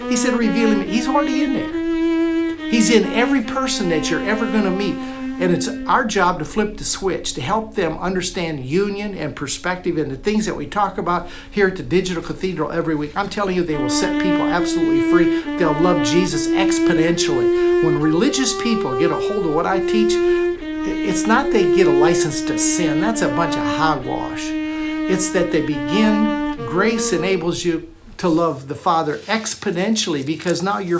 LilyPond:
\new Staff \with { instrumentName = "viola" } { \time 4/4 \tempo 4 = 70 b8 cis'8 dis'4 e'4 dis'8 cis'8 | c'2. cis'4~ | cis'1~ | cis'1 |
d'4 e'4 d'4 e'4 | f'4 g'2 f'4 | dis'4 f'4 dis'4 d'4 | dis'2 d'4 ais4 | }